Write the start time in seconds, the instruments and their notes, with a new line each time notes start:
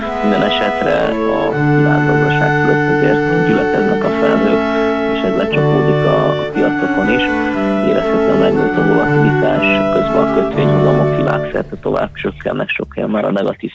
0.00 double bass G#3, clarinet B3 E5, viola B4
1.01 double bass A3, clarinet E4 C#5, viola A4
1.51 double bass D3, clarinet D4 F#5
3.27 double bass E3
3.51 double bass F#3
3.78 double bass G3
4.01 double bass A3, clarinet C#4 E5
5.50 double bass D3, clarinet F#4 D5
6.51 clarinet D4 F#5, double bass D4
6.77 double bass C#4
7.02 double bass B3, viola B4
7.27 double bass A3
7.52 double bass G3, clarinet E5
8.01 double bass A3, clarinet C#4, viola A4
8.27 double bass G3
8.52 double bass F#3, clarinet D4 F#5
8.74 double bass E3, viola G4
9.02 double bass D3, viola A4
9.26 viola F#4
9.53 double bass G3, viola B4, clarinet E5
10.02 double bass A3, clarinet C#4, viola A4
10.27 viola G4
10.51 double bass D3, clarinet A3 D5, viola F#4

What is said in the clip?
Minden esetre a világgazdaság fölött azért gyülekeznek a felhők, és ez lecsapódik a, a piacokon is érezhetően megnőtt a volatilitás, közben a kötvényhozamok világszerte tovább csökkennek, sok helyen már a negatív